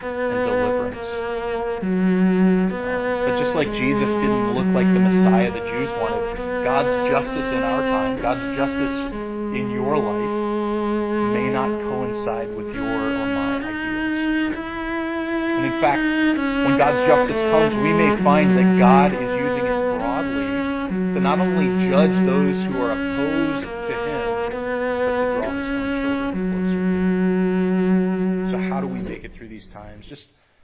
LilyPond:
\new Staff \with { instrumentName = "cello" } { \time 4/4 \tempo 4 = 66 b4 ais4 fis4 b4 | gis4 fis4 ais4 b4 | c'4 cis'4 gis2~ | gis2 cis'4 dis'4 |
e'4. dis'8 cis'8 b8 a8 gis8 | fis4 b4 cis'4 fis4~ | fis4 cis'4 ais4 b4 | cis'4 fis2. | }